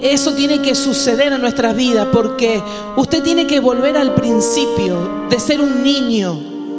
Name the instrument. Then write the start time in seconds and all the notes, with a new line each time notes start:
bassoon
0.00 C#4
1.84 C4
2.44 G#3
3.04 C#4
3.69 C4
4.28 A#3
4.91 G#3
5.50 C#4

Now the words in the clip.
eh, Eso tiene que suceder en nuestras vidas porque usted tiene que volver al principio de ser un niño,